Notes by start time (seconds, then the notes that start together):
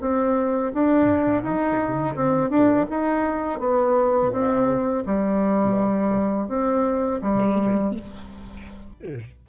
0.00 C4
0.73 D4
1.42 D#4
2.15 C4
2.49 D4
2.89 D#4
3.59 B3
4.31 C4
5.06 G3
6.48 C4
7.21 G3